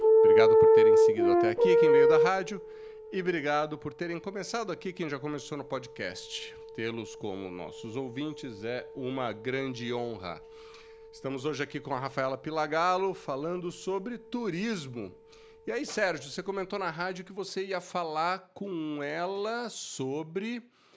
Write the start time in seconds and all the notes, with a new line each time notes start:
0.00 A4
1.17 F4
1.58 A#4
2.33 A4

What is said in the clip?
Obrigado por terem seguido até aqui, quem veio da rádio, e obrigado por terem começado aqui, quem já começou no podcast. Tê-los como nossos ouvintes é uma grande honra. Estamos hoje aqui com a Rafaela Pilagalo falando sobre turismo. E aí, Sérgio, você comentou na rádio que você ia falar com ela sobre